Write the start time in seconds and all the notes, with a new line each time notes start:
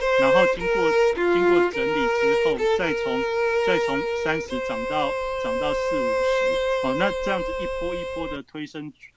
0.00 C5
0.60 A#4
1.16 F4
1.72 A#4
2.58 A4
2.79 A#4
4.48 C5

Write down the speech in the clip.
然后经过经过整理之后，再从再从三十涨到涨到四五十。哦，那这样子一波一波的推升